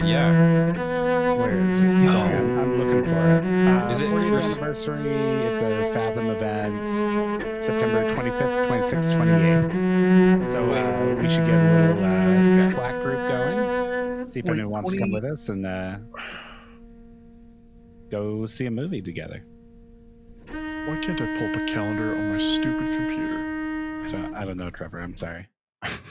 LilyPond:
\new Staff \with { instrumentName = "cello" } { \time 4/4 \tempo 4 = 79 e4 b4 fis4 b,4 | e8 fis8 gis4 a2~ | a8. gis4 a4 b4 e16~ | e8. fis4 b,4 e4 fis16~ |
fis8. b2 ais4~ ais16~ | ais1~ | ais2. dis'4~ | dis'1 | }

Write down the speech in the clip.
Yeah, Where is it? Yo. Sorry, I'm, I'm looking for it. Uh, Is it- 40th anniversary. It's a Fathom event, September 25th, 26th, 28th. So uh, we should get a little uh, Slack group going. See if Wait, anyone wants to come with us and uh, go see a movie together. Why can't I pull up a calendar on my stupid computer? I don't, I don't know, Trevor. I'm sorry.